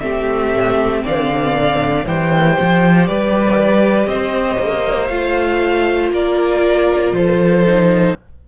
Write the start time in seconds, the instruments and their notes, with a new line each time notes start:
0.00 cello A3, viola C4, violin G4 E5
1.03 cello D3, violin D5 F5
2.05 cello E3, viola G4, violin C5 G5
2.60 cello F3
3.06 cello G3, violin B4 D5
4.06 cello C4, violin C5 D#5
4.59 cello A#3
5.07 cello A3, viola F4, violin F5
6.11 cello A#3, violin A#4 D5
7.12 cello F3, violin A4 C5
7.66 viola D#4